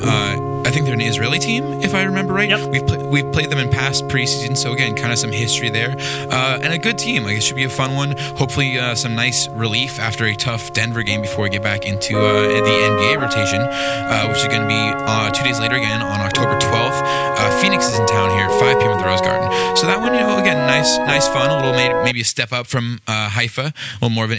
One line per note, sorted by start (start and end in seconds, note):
0.00 11.07 C#3
0.00 12.11 F4
0.00 16.32 G#4
0.00 12.12 C#5
11.07 12.12 C#4
12.11 13.18 G#3
12.11 13.16 C4
12.11 13.17 D#5
13.16 16.32 C#4
13.16 14.21 C#4
13.16 15.82 F5
14.21 15.27 C#3
15.28 16.33 C#4
15.83 17.92 G#5
16.32 17.38 C#3
16.32 17.91 F4
16.32 18.43 C#5
17.39 17.91 B3
17.92 18.45 A#3
17.92 20.55 F#4
17.92 20.02 A#5
18.45 18.95 G#3
18.45 18.98 B4
18.95 20.01 F#3
18.95 19.48 C#5
19.48 20.01 A#4
20.02 21.08 B3
20.02 21.09 D#5
20.02 22.11 G#5
20.56 20.81 E4
20.81 21.07 D#4
21.09 22.11 C#4
21.09 22.11 E4
21.09 21.61 C#5
21.61 22.11 B4